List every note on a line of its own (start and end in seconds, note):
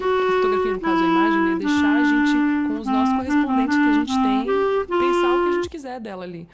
0.00 0.80 F#4
0.80 1.61 E4
1.61 2.82 D4
2.82 3.23 C4
3.26 3.46 D4
3.46 3.66 C4
3.66 4.05 D4
4.05 4.45 C4
4.45 4.85 G4
4.88 5.68 F4